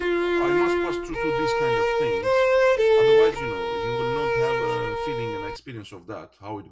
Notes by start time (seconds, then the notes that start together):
0.00 F4
1.13 A#4
2.22 C5
2.77 A4
3.34 A#4